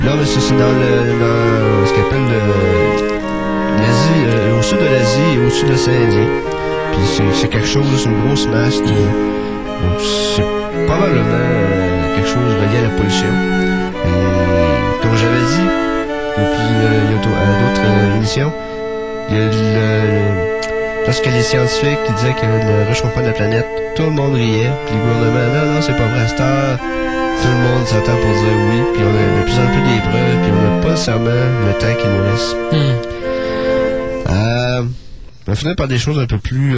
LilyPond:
<<
  \new Staff \with { instrumentName = "violin" } { \time 4/4 \tempo 4 = 56 gis'4. ais'8 c''4 cis''4 | c''4 ais'2 gis'4~ | gis'4 dis''4 e''2 | fis''4 d''4 e''4 fis''4 |
g''4 e''2.~ | e''2. f''4~ | f''4 g''4 a''4 f''4~ | f''8 dis''8 d''2 c''4 | }
  \new Staff \with { instrumentName = "violin" } { \time 4/4 dis'4 f'8 g'8 gis'4 ais'4 | gis'2 g'4 dis'4~ | dis'4 gis'2 a'4~ | a'4 b'4. a'4. |
b'4 a'2.~ | a'1~ | a'4 c''2~ c''8 ais'8 | a'4 f'2. | }
  \new Staff \with { instrumentName = "viola" } { \time 4/4 c'4 cis'4 dis'2~ | dis'4 f'4 dis'8 cis'8 c'4~ | c'2 cis'2~ | cis'4 d'4 e'4 d'8 cis'8 |
d'4 cis'2.~ | cis'2. d'4~ | d'4 e'4 f'2 | c'4 ais2 c'4 | }
  \new Staff \with { instrumentName = "cello" } { \time 4/4 gis4 cis4 gis4 g4 | gis4 cis4 dis4 gis,4~ | gis,4 gis4 e4 a4 | fis4 b4 cis'4 d'4 |
g4 a2.~ | a2. d4 | d'4 c'8 ais8 a8 ais8 a8 g8 | f4 ais2 a4 | }
>>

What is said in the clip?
Non, mais c'est dans le dans ce qu'on appelle le- l'Asie, euh, au sud de l'Asie et au sud de l'océan Indien. Puis c'est quelque chose, une grosse masse de. Donc c'est probablement euh, quelque chose relié à la pollution. Et comme j'avais dit, il y a, euh, d'autres euh, émissions. Il y a le, le- lorsque les scientifiques qui disaient qu'il y avait le réchauffement de la planète, tout le monde riait. Puis les gouvernements, non, non, c'est pas vrai. À cette heure, tout le monde s'attend pour dire oui. Puis on a de plus en plus des preuves. Puis on n'a pas nécessairement le temps qui nous reste. Hmm. Euh, on va finir par des choses un peu plus...